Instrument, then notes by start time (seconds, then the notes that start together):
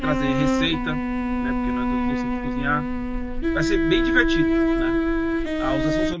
viola
0.00 C4
0.70 B3
3.42 E4
5.45 D#4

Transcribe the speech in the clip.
trazer receita, né? Porque nós dois gostamos de cozinhar. Vai ser bem divertido, né? Ah, os assuntos são